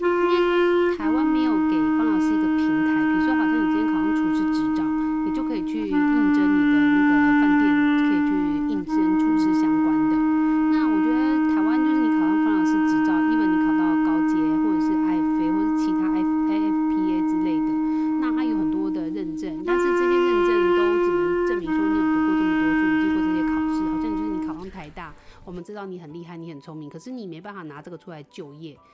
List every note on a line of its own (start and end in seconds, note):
0.00 0.96 F4
0.96 5.88 D#4
5.88 8.83 D4
8.84 19.65 D#4
19.65 21.62 F4
21.63 24.58 D#4